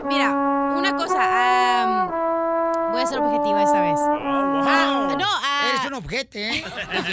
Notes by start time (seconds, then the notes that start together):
0.00 C#4
1.08 F#4
2.08 E4
3.14 D4
4.22 C#4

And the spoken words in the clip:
Mira, una cosa. am, voy a ser objetiva esta vez. ¡Ah, wow! Ah, no, a- Eres un objeto, ¿eh?